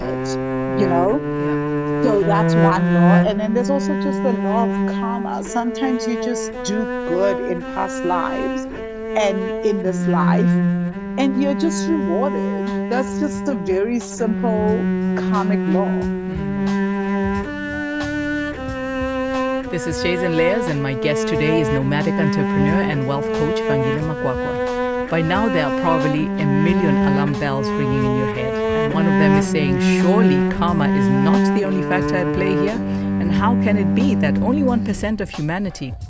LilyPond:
\new Staff \with { instrumentName = "cello" } { \time 4/4 \tempo 4 = 55 c4 d4 e8 f8 g4~ | g4 a4 b4 c'4 | a4 f4 g2~ | g4 fis2 g4 |
d'4 c'4 b4 a4 | g4 a4 b4 c'4 | g4 gis4 a8 g8 fis4 | g4 d4 g,2 | }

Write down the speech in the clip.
it. Yeah. You know? Yeah. So that's one law. And then there's also just the law of karma. Sometimes you just do good in past lives and in this life, and you're just rewarded. That's just a very simple karmic law. Mm. This is Shades and Layers, and my guest today is nomadic entrepreneur and wealth coach Vangile Makwakwa. By now, there are probably a million alarm bells ringing in your head, and one of them is saying, Surely karma is not the only factor at play here, and how can it be that only 1% of humanity,